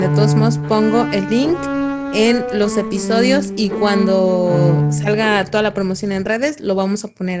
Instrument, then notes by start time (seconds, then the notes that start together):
double bass
0.00 D3
0.70 D4
1.51 C#4
2.25 B3
2.62 A3
2.96 G3
3.74 A3
4.48 D3